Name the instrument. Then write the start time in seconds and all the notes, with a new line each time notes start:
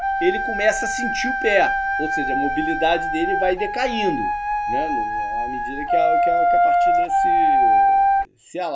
flute
0.00 G5
3.57 G#5
5.88 F5
7.07 G5